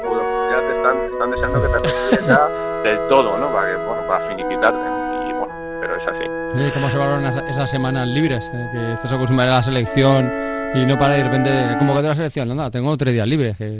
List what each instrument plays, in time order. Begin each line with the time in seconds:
0.00 bassoon A#3, clarinet F#4, oboe C#5, flute F#5
0.53 flute E5
1.08 bassoon B3, oboe B4, flute D#5
2.18 bassoon E3, clarinet G#4, flute E5
4.36 bassoon B3, clarinet D#4, flute F#5
5.45 bassoon E3, clarinet E4, flute G#5
8.73 bassoon E4
9.82 bassoon C#4, oboe A4, flute E5
10.89 bassoon D4, clarinet D4, flute F#5
11.46 clarinet C#4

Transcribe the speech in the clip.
Pues ya te están, están deseando que te retires ya del todo, ¿no? Para que, bueno, para finiquitarte, ¿no? Y bueno, pero es así. ¿Y cómo se valoran esas semanas libres? Eh, que estás acostumbrado a la selección y no para y de repente, que de la selección, no, tengo tres días libres.